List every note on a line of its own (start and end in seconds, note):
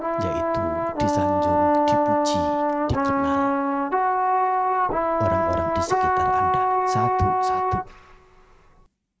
0.00 0.95 E4
0.95 2.92 D4
2.94 3.91 C#4
3.91 4.89 F#4
4.91 5.89 E4
5.89 7.86 F#4